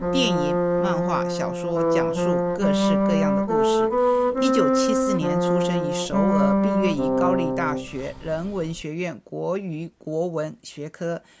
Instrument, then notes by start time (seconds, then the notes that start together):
bassoon
0.00 F3
1.74 E3
2.14 F3
2.60 G3
3.46 A3
3.89 B3
4.33 C4
5.20 F3
6.11 G3
6.95 C3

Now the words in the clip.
电影、漫画、小说讲述各式各样的故事。一九七四年出生于首尔，毕业于高丽大学人文学院国语国文学科。